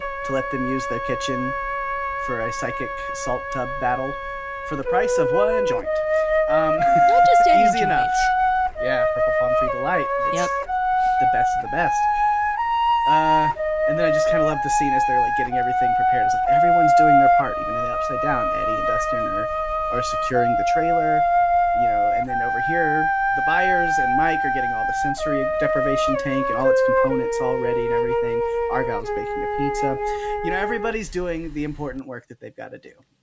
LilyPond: \new Staff \with { instrumentName = "flute" } { \time 4/4 \tempo 4 = 62 cis''1~ | cis''4 b'4 dis''4 f''4 | fis''4 dis''4 cis''4 fis''4 | gis''4 ais''4 dis''4 gis''4 |
fis''4 f''4 dis''2~ | dis''4 f''2 g''4~ | g''2 dis''4 cis''8 c''8 | ais'2 gis'2 | }